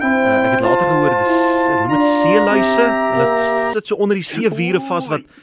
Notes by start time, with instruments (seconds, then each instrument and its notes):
0.00 tuba C4, trombone E4, horn C5, trumpet G5
0.61 trombone F4, tuba F4, trumpet A5
1.26 tuba E4
1.88 tuba D4, horn D5, trumpet A#5
2.49 tuba C4, trombone G4, horn E5
3.14 tuba A#3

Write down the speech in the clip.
uh, ek het later gehoor dis noem dit seeluise. Hulle sit so onder die seewiere vas wat